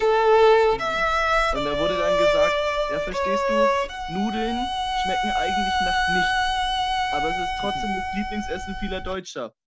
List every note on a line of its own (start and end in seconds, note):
0.00 0.78 A4
0.79 1.54 E5
1.54 3.10 D5
3.12 3.89 C#5
3.89 9.15 F#5